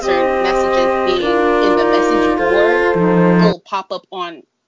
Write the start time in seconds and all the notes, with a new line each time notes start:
0.00 C4 G4 C5 D#5
1.19 D4 F4 A#4 D5
1.79 D#4
2.35 F4 A4 C5
2.95 F3 D#4